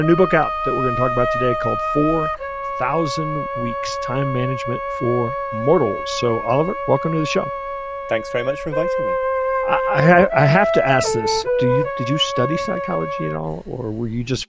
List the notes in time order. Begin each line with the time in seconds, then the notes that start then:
0.00 D#5
2.38 C#5
8.71 C5
10.28 E5
11.04 A4
11.44 B4
11.84 C#5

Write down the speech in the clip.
a new book out that we're going to talk about today called 4,000 Weeks Time Management for Mortals. So, Oliver, welcome to the show. Thanks very much for inviting me. I, I have to ask this: Do you did you study psychology at all, or were you just